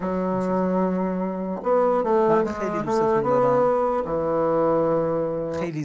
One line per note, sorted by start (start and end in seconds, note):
0.00 1.61 F#3
1.63 2.03 B3
2.03 2.43 A3
2.43 2.84 G#3
2.85 3.22 A3
3.22 4.03 B3
4.05 5.67 E3